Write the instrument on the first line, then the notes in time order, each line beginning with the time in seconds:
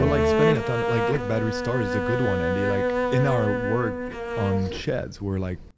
cello
0.00 A3
0.56 A#3
1.16 B3
4.12 A#3